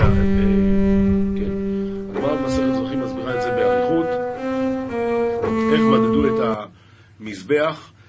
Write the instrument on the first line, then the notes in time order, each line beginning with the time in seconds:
double bass
0.00 G3
2.19 C4
3.27 B3
4.36 C4
4.88 A#3
5.45 A3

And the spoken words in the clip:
אה, כן, הגמרא במסכת זבחים מסבירה את זה באריכות, איך מדדו את המזבח,